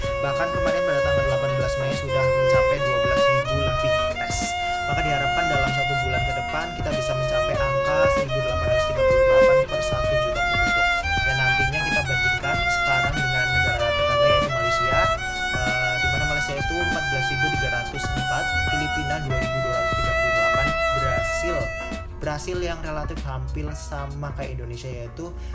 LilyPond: \new Staff \with { instrumentName = "violin" } { \time 4/4 \tempo 4 = 87 cis''2. c''4 | cis''4 dis''4 f''2~ | f''2 dis''4 cis''4 | dis''4 c''4 dis''4 f''4 |
g''4 gis''8 fis''8 f''4 fis''4 | d''4 e''4 fis''2 | g''2 fis''2 | e''1 | }